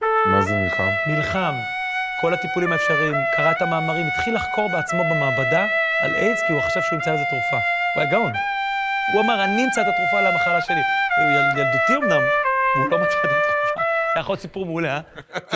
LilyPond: \new Staff \with { instrumentName = "trumpet" } { \time 4/4 \tempo 4 = 135 a'4 e''2 fis''4~ | fis''2 d''4 e''4 | fis''2. e''4~ | e''2.~ e''8. f''16~ |
f''2~ f''8. g''4~ g''16~ | g''2 f''2 | g''4 f''4 e''4 d''4 | c''4 d''2 e''4 | }